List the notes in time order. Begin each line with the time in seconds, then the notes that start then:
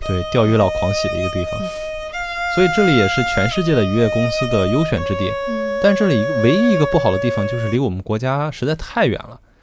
0.02 D#5
2.12 F5
3.51 D#5
4.96 C#5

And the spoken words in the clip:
对，钓鱼佬狂喜的一个地方。所以这里也是全世界的渔业公司的优选之地。嗯，但这里一个唯一一个不好的地方就是离我们国家实在太远了，